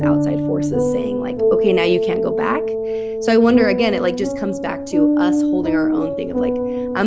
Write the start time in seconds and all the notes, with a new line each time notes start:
0.00 D4
0.73 B3
1.36 A3
3.52 B3
4.21 C#4
4.91 D4
5.63 D#4
5.96 C#4
6.33 B3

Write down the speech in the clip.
outside forces saying like okay now you can't go back. So i wonder again it like just comes back to us holding our own thing of like i'm